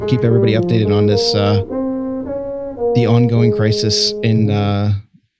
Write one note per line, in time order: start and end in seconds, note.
0.00 0.28 G#3
0.28 0.53 G3
0.53 0.81 F3
0.83 1.11 G#3
1.11 1.66 A#3
1.69 2.25 C4
2.25 2.77 C#4
2.77 3.33 A#3
3.35 4.43 G#3
4.43 4.71 C#3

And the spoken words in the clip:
keep everybody updated on this uh the ongoing crisis in uh